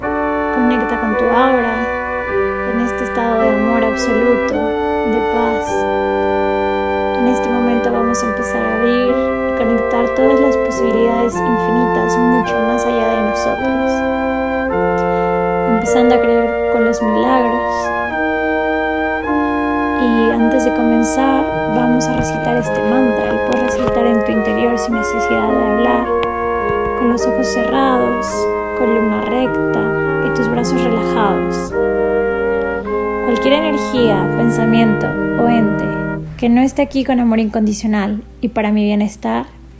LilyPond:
<<
  \new Staff \with { instrumentName = "trumpet" } { \time 4/4 \tempo 4 = 53 d''2. e''4 | fis''4 g''2 d''4 | e''2 a''4 g''4~ | g''4 f''2 ais''8. gis''16 |
g''4 gis''4 g''2 | gis''4 dis''4 f''8 dis''8 cis''4 | dis''8 cis''8 c''4 ais'4 gis'4 | ais'4 c''4 ais'2 | }
  \new Staff \with { instrumentName = "horn" } { \time 4/4 a'4 b'2 c''8 b'8 | a'4 b'2. | c''4. ais'8 a'4 d''4 | c''2 d''2 |
ais'1 | c''4. ais'8 gis'4 ais'4~ | ais'4 gis'4 g'4 f'4 | dis'8 cis'8 c'4 f'4 dis'4 | }
  \new Staff \with { instrumentName = "trombone" } { \time 4/4 fis'2 g'2 | d'2. g'4~ | g'4 c'4 f'2 | e'4 a'4 ais'4 f'4 |
dis'4 f'4 dis'2~ | dis'4 gis'8 fis'8 f'2 | dis'2~ dis'8 cis'8 c'4 | ais4 gis2 g4 | }
  \new Staff \with { instrumentName = "tuba" } { \time 4/4 d'4 b4 g4 c'4 | d'4 g2. | c'8 ais8 a8 g8 f4 ais4 | c'4 f4 ais2 |
dis'4 d'4 dis'4 dis4 | gis2 cis'8 c'8 ais8 gis8 | g4 gis4 dis4 f4 | g4 gis4 d4 dis4 | }
>>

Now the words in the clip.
conecta con tu aura en este estado de amor absoluto, de paz. En este momento vamos a empezar a abrir y conectar todas las posibilidades infinitas mucho más allá de nosotros. Empezando a creer con los milagros, y antes de comenzar vamos a recitar este mantra. Lo puedes recitar en tu interior sin necesidad de hablar, con los ojos cerrados, columna recta y tus brazos relajados. Cualquier energía, pensamiento o ente que no esté aquí con amor incondicional y para mi bienestar